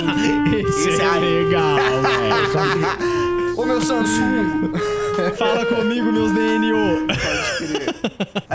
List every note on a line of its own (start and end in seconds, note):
0.00 0.59 D4
0.60 2.97 G4
2.97 3.56 F4
3.57 4.74 D#4
4.74 5.34 G#4
5.37 5.95 A#4
5.95 7.12 D#4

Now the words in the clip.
Esse, Esse é aí. legal, velho. Ô meu Samsung! Fala comigo, meus DNO.